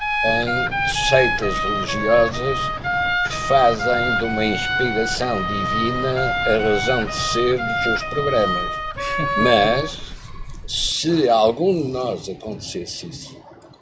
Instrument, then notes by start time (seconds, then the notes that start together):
oboe
0.00 G#5
0.46 F5
0.70 G5
0.94 G#5
1.41 D#5
1.87 C#5
2.32 D#5
2.83 F5
3.30 D#5
3.78 F5
4.23 F#5
5.21 D#5
6.15 F5
6.58 F#5
7.06 D#5
7.57 F5
7.99 D#5
8.96 C#5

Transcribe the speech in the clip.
em seitas religiosas que fazem de uma inspiração divina a razão de ser dos seus programas. Mas, se algum de nós acontecesse isso,